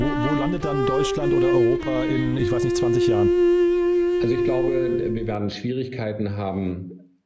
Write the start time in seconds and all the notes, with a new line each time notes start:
0.00 D4
0.61 G4
1.20 F4
1.79 D#4
2.38 F4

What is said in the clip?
Wo, wo landet dann Deutschland oder Europa in, ich weiß nicht, 20 Jahren? Also ich glaube, wir werden Schwierigkeiten haben,